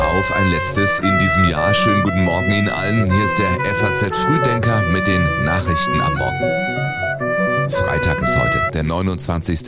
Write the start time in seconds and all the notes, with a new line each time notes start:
0.00 C5
0.75 D5
1.02 E5
1.55 D5
2.05 E5
3.09 C5
3.58 B4
4.10 A4
4.62 D5
5.64 C#5
6.15 F#5
7.19 D5
7.74 B4
8.21 E5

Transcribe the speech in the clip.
Auf ein letztes in diesem Jahr. Schönen guten Morgen Ihnen allen. Hier ist der FAZ Frühdenker mit den Nachrichten am Morgen. Freitag ist heute, der 29.